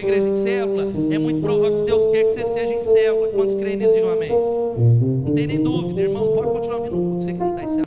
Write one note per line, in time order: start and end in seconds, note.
0.01 0.94 G3
0.94 1.41 D#3
1.42 1.88 G#3
1.88 2.36 A3
2.38 2.85 A#3
2.85 3.32 A3
3.32 3.80 G3
3.80 4.28 A3
4.29 4.76 A#3
4.76 5.00 A#2
5.00 5.24 C3
5.24 5.48 D3
5.49 5.72 D#3
5.72 5.95 F3
5.95 6.18 G3
6.18 6.42 A3
6.43 6.90 A#3
6.91 7.39 F3
7.40 7.62 F4
7.62 7.84 D#4